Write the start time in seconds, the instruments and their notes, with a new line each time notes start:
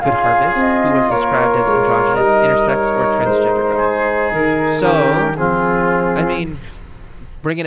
0.00 tuba C#4, trombone F4, oboe G#4, flute F5
0.54 tuba C4, flute D#5
1.08 tuba A#3, oboe A#4, flute C#5
1.66 tuba G#3
2.14 tuba G3, trombone D#4, flute D#5
2.68 flute C#5
3.24 tuba G#3, flute C5
3.76 oboe G#4
4.31 tuba D#3, flute A#4
4.81 trombone C#4, oboe G4
5.36 tuba F3, trombone C4, oboe F4, flute G#4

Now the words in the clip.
good harvest, who was described as androgynous, intersex, or transgender goddess. So, I mean, bringing